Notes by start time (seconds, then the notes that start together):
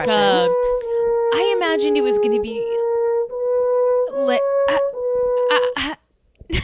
0.00 B4
0.81 A#4
1.62 G#4
2.46 A#4
3.29 B4
4.09 C#5
4.93 B4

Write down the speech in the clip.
Uh, impressions? I imagined it was going to be. Le- I,